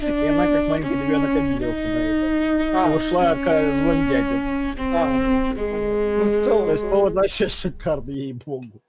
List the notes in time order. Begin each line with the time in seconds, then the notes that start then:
0.00 D4
0.82 C#4
1.60 D#4
3.18 C#4
4.76 C4
5.56 G#3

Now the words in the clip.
и она как маленький ребенок обиделся на это. А. И ушла к злым дядям. А, ну, Понятно. Ну, в целом... То есть повод вообще шикарный, ей-богу.